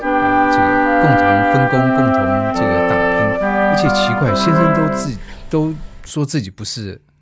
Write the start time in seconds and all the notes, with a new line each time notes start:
0.00 B3 D4 G4 G5
0.84 F5
1.70 C4 E5
2.53 F3 A4 D5
3.39 G3 B3 G4
3.83 F4
4.23 C3 G3 E4 C5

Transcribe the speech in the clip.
呃，这个共同分工，共同这个打拼，而且奇怪，先生都自己 都说自己不是。